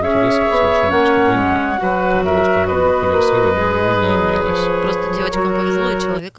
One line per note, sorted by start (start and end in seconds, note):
0.00 0.46 C#4
0.00 0.87 G#4
0.00 1.79 C#5
0.00 0.90 E5
0.49 0.90 B3
0.87 1.34 A#3
0.87 1.76 C#4
0.87 2.22 F#5
1.34 1.78 G#3
1.77 2.69 F#3
1.77 3.53 F#4
1.77 2.24 B4
2.24 2.67 A#4
2.24 2.66 E5
2.66 3.12 B3
2.66 5.31 B4
2.66 4.42 D#5
3.12 3.55 A#3
3.55 3.99 G#3
3.55 5.32 G#4
4.01 4.45 F#3
4.43 5.33 F3
4.43 6.19 C#5
5.31 6.19 F#3
5.31 6.19 F#4
5.31 6.19 A#4